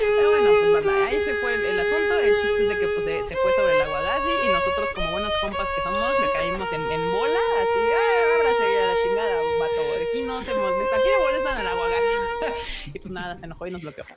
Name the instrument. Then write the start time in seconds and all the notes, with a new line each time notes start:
violin
0.00 G#4
0.83 G4
1.09 G#4
3.33 C5
3.85 C#5
4.95 D#5
5.51 C#5
6.58 A#4
10.46 C5
11.56 A#4